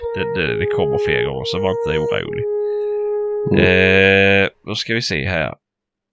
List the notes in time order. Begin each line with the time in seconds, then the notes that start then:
0.00 A#4
0.42 G#4
1.33 A#4
2.24 G#4